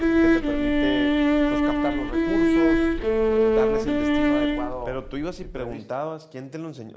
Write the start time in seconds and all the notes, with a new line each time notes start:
0.00 E4
0.42 D4
2.12 E4
3.02 A3
3.86 D4